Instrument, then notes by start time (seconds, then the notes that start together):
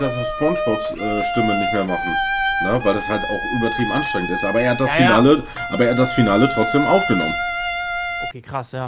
violin
0.00 D#5
0.98 F5
1.87 G5
2.79 G#5
5.56 F5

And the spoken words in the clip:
dieser Spongebob-Stimme nicht mehr machen. Ne? Weil das halt auch übertrieben anstrengend ist. Aber er hat das Ja, ja. Finale, aber er hat das Finale trotzdem aufgenommen. Okay, krass, ja.